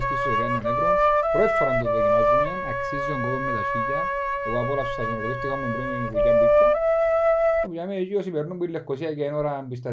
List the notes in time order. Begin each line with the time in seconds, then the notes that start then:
0.00 C#5
0.63 D5
1.22 E5
1.83 D5
2.44 C#5
6.13 D5
6.74 E5